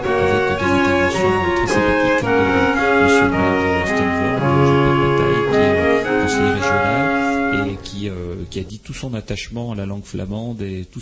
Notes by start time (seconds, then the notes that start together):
0.00 A#3 F#4 C#5
0.06 F#5
0.57 C#4 F4 G#5
1.13 F#3 F#4 A#5
1.40 F4
1.66 G#3 D#4 C5 G#5
2.20 A#3 C#4 A#4 F#5
2.49 C4
2.74 C#4 G#4 F5
3.31 F#3 A#4 D#5
3.85 G#3 C4 G#4
4.38 C#3 F4 C#5
5.47 G#3 C4 D#5
5.74 A#3 C#4
6.03 C4 D#4 F#5
6.29 G#3 C4
6.57 C#4 F5